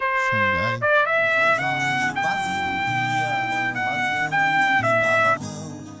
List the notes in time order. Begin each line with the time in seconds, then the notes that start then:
0.00 C5
0.81 D5
1.06 E5
1.58 F#5
2.15 G5
3.75 F#5
4.31 G5
4.82 E5